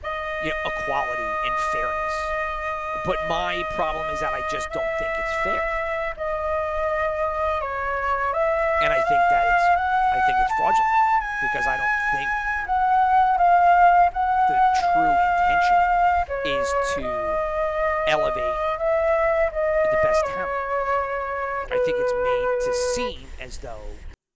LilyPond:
\new Staff \with { instrumentName = "flute" } { \time 4/4 \tempo 4 = 83 dis''1~ | dis''2~ dis''8 e''4.~ | e''8 dis''2 cis''4 e''8~ | e''8 f''4 fis''4 a''4 gis''8~ |
gis''4. fis''4 f''4 fis''8~ | fis''8 f''2 cis''4 dis''8~ | dis''2 e''4 dis''4 | cis''2 b'2 | }